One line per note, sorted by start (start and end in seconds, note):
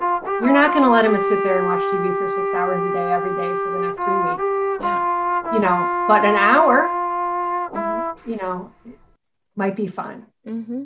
0.00 0.21 F4
0.26 0.43 G4
0.43 0.64 E4
0.64 1.04 F4
1.04 3.96 G4
3.96 4.37 F4
4.37 4.79 G4
4.82 5.44 F4
5.44 5.63 E4
5.63 7.72 F4
7.74 8.16 E4